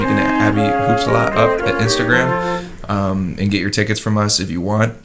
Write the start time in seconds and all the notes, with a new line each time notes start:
0.00 C4 D#4 C5 G#5
0.53 C#4 G#4 F5
1.05 G3 A#4 D#5
1.31 A3 C4 C5
1.58 A#3 C#4 F4 C#5
1.84 D#4 G4
2.10 F3 F4 A4 C5